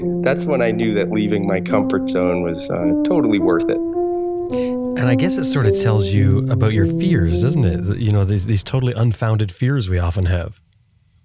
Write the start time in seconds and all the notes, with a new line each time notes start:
0.00 F3
1.68 C4
2.23 C#4
2.81 D4
3.39 E4
3.93 F4
4.49 B3
5.05 C4
5.62 G3
6.14 C3
6.74 E3
7.28 F3